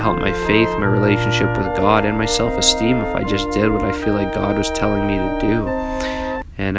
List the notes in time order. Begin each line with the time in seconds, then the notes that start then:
0.00 F3 F4 C5
0.07 A4
0.43 D#4
0.82 A#2 D4 F4 A#4
1.62 A#3 A#4 F5
2.43 C4 D#4
2.81 A4
3.22 D4 F4 A#4
4.00 D#4 G5
5.22 D4
5.62 C4 C5 A5